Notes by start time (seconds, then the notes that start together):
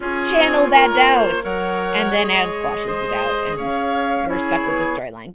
0.00 C#4 F4 G#4 C#5
0.35 C4
0.72 A#3 A#4
1.08 C5
1.42 F#3 A#4 C#5 F#5
2.14 G#3 G#4 D#5
2.86 C5
3.55 C#4 C#5 F5
4.26 E4 G#4 C#5
4.62 B3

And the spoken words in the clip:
channel that doubt. And then Adam squashes the doubt, and we're stuck with the storyline.